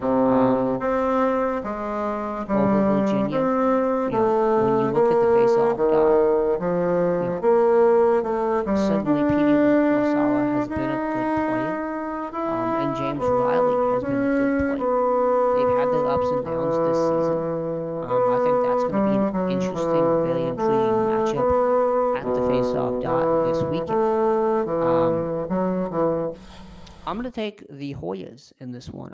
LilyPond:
\new Staff \with { instrumentName = "bassoon" } { \time 4/4 \tempo 4 = 73 c4 c'4 gis4 g4 | c'4 a4 ais4 dis4 | f4 ais4 a8 g8 d'4~ | d'4 dis'2 e'4 |
b4 cis'4 b2 | e2 b4 g8 fis8 | e4 a4 b4 b,4 | e4 a4 e4 fis8 e8 | }